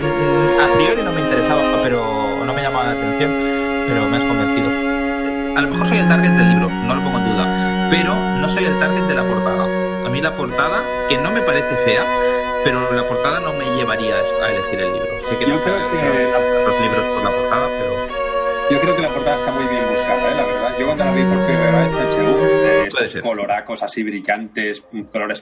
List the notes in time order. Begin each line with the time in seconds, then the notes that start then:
0.00 A#3 F4 A#4 C#5
0.94 C4 D#4 G#4 D#5
1.90 C#4 F5
5.71 F3 G#5
6.67 F#3 A#4 F#5
8.57 F#4 C#5
10.49 B3 B4 D#5
13.32 A#3 C#5
15.22 B3 B4 D#5
18.09 A#3 C#5
19.05 B3 B4 D#5
20.97 F#3 A#4 C#5
21.46 E3
21.90 D#3 G4 D#5
22.38 C#5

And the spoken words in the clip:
a priori no me interesaba, pero no me llamaba la atención, pero me has convencido. A lo mejor soy el target del libro, no lo pongo en duda, pero no soy el target de la portada. A mí la portada, que no me parece fea, pero la portada no me llevaría a elegir el libro. Sé que Yo creo que los libros por la portada, pero yo creo que la portada está muy bien buscada, ¿eh? la verdad. Yo cuando la vi por primera vez pensé, uff, eh, estos coloracos así brillantes, colores